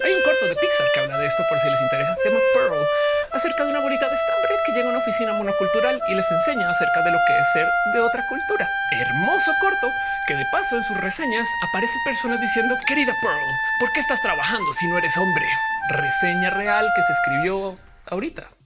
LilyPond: \new Staff \with { instrumentName = "clarinet" } { \time 4/4 \tempo 4 = 110 c''4 d''4 e''2 | c''4 d''4 e''2~ | e''2 d''4 e''4 | f''2. g''4~ |
g''1~ | g''8 ais''2 g''4 a''8~ | a''2~ a''8. c'''16 a''4~ | a''4 g''4. f''4. | }